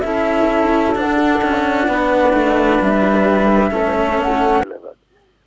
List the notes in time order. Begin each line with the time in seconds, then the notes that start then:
0.00 C#4 E4 A4 E5
0.94 D4 F#5
1.43 C#4
1.87 B3 B4
2.32 A3
2.81 G3 E5
3.70 A3 C#4 A4
4.22 F#5